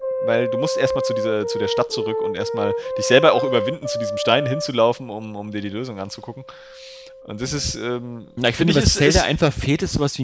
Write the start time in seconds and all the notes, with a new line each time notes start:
0.00 C5
1.40 A#4
1.90 A4
2.36 A#4
2.81 C5
3.82 D5
4.74 C5